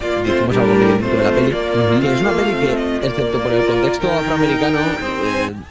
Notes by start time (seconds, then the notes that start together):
0.00 A#3 F4 D5
0.24 A3 C4 C5
0.48 G3 D4 G4 A#4
0.99 A3 C4 F4 C5
1.52 A#3 D5
1.99 A3 C4 F5
2.24 A#3
2.50 C4
2.76 D#5
3.00 A#3 D5
3.48 F4 A#4
3.99 D#3 D#4 G5
4.51 D#4
4.74 D4
5.00 C4 C5
5.25 G#5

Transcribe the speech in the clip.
Dijimos algo medio minuto de la peli. Que es una peli que, excepto por el contexto afroamericano eh,